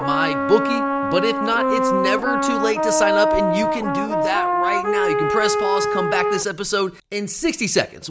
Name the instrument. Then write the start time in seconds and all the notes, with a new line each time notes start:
trombone
0.00 C#4
1.55 C4
2.23 C#4
2.75 D#4
3.83 C#4
4.09 D#4
4.33 F4
4.84 G#4